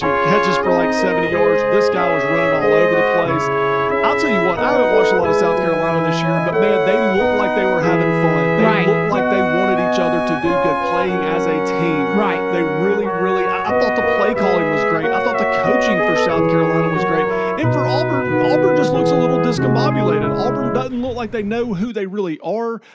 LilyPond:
<<
  \new Staff \with { instrumentName = "trumpet" } { \time 4/4 \tempo 4 = 92 cis''4 dis''2 e''4 | dis''4 cis''4 e''4 fis''4 | gis''2 fis''2 | e''2 fis''4 gis''4~ |
gis''4 fis''2. | cis''4 dis''4 e''4 fis''8 e''8 | dis''4 cis''2 b'4~ | b'4 gis'4 fis'8 gis'8 e'4 | }
  \new Staff \with { instrumentName = "horn" } { \time 4/4 gis'4. ais'8 c''4 cis''4 | c''4 gis'2 b'4~ | b'4. cis''16 dis''16 cis''4 b'4~ | b'2 dis''2 |
cis''8 b'8 ais'2.~ | ais'4 b'2 cis''4~ | cis''8 b'4. ais'4 fis'4~ | fis'4 e'4 dis'4 cis'4 | }
  \new Staff \with { instrumentName = "trombone" } { \time 4/4 f'4 dis'4 gis'2~ | gis'8 fis'8 e'2 dis'4 | e'2. dis'4 | gis'2 fis'2 |
f'4 cis'2. | fis'2 gis'4 fis'4~ | fis'8 gis'16 a'16 gis'4 fis'8 e'8 dis'4 | b2 gis2 | }
  \new Staff \with { instrumentName = "tuba" } { \time 4/4 cis'4 c'4 gis4 cis'4 | gis4 cis4 cis'4 b8 a8 | gis8 fis8 e4 a4 b4 | e2 b2 |
cis'4 fis2.~ | fis4 b8 ais8 gis4 ais4 | b4 e4 fis4 b,4 | dis4 e4 c4 cis4 | }
>>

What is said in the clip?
He catches for like 70 yards. This guy was running all over the place. I'll tell you what, I haven't watched a lot of South Carolina this year, but man, they look like they were having fun. They Right. look like they wanted each other to do good, playing as a team. Right. They really, really, I, I thought the play calling was great. I thought the coaching for South Carolina was great. And for Auburn, Auburn just looks a little discombobulated. Auburn doesn't look like they know who they really are.